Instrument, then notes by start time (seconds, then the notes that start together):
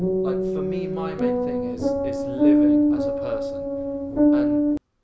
tuba
0.00 F#3
1.19 B3
1.81 C#4
2.38 D4
2.95 C#4
4.16 D4